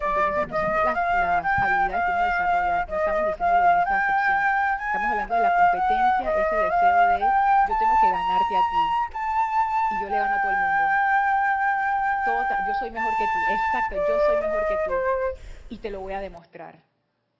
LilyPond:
\new Staff \with { instrumentName = "flute" } { \time 4/4 \tempo 4 = 125 d''4 dis''4 f''4 g''4 | f''2 dis''4 f''4 | g''2 gis''4 f''4 | fis''4 dis''4 f''4 g''4 |
a''4 ais''2 a''4~ | a''4 g''2.~ | g''2. a''4~ | a''4 d''4 dis''4 c''4 | }